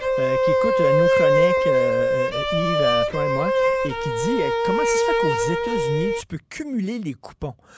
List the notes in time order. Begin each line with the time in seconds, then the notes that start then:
0.00 C5
2.31 D5
3.12 C5
3.89 A#4